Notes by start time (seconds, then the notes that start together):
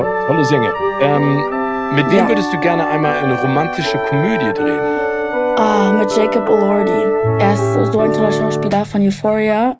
0.00 F#3 A4 D5 A5
0.74 G3 G4 A#5
1.12 B3
1.50 C4 E5 A5
2.24 D4 F#4 D5
3.02 B3 G5
3.78 C#4 E4 A4
4.56 D4 F#5
4.95 C#4
5.32 B3 B4
5.70 A3
6.09 G3 E5
6.43 A3 A4
7.22 A2 C#4
7.57 G4
7.96 D3 A3 F#4 D5